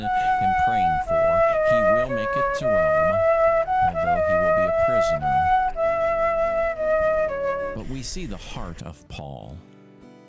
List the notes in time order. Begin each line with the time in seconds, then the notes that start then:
0.00 F#5
1.06 E5
1.53 D#5
2.08 C#5
2.60 D#5
3.12 E5
3.64 F#5
3.93 E5
4.04 F5
4.15 D#5
4.66 E5
5.19 F#5
5.75 E5
6.76 D#5
7.28 C#5